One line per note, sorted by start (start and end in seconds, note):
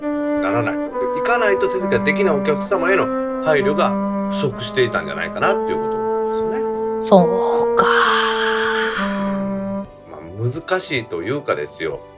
0.00 0.90 D4
0.91 1.79 B3
1.79 2.68 G3
2.70 3.59 C4
3.59 4.48 G3
4.50 5.39 G#3
5.39 7.17 A3
7.17 8.04 A#3
8.04 8.93 A3
8.96 9.85 G3